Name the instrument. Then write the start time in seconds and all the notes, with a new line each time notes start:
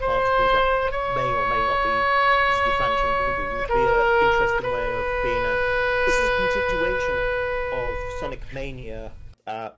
oboe
0.00 C5
0.91 C#5
3.69 A#4
4.62 B4